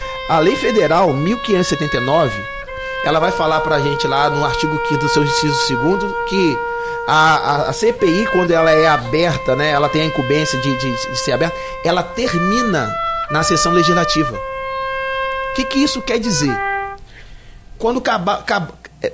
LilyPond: \new Staff \with { instrumentName = "oboe" } { \time 4/4 \tempo 4 = 113 c''2 cis''2~ | cis''4 c''4 ais'2~ | ais'1~ | ais'2. c''4 |
d''4 c''2.~ | c''2. d''4 | e''4 d''2 c''4~ | c''2~ c''8 b'8 g'4 | }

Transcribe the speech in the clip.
A Lei Federal 1579, ela vai falar para a gente lá no artigo 5 do seu inciso 2 que a, a, a, CPI, quando ela é aberta, né, ela tem a incumbência de, de, de ser aberta, ela termina na sessão legislativa. O que, que isso quer dizer? Quando acaba, acaba, é,